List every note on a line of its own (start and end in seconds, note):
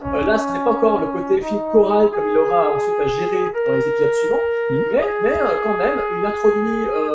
0.00 1.41 C#4
1.41 2.12 D#4
2.12 3.53 G#4
3.53 4.96 A#4
5.00 7.11 G#4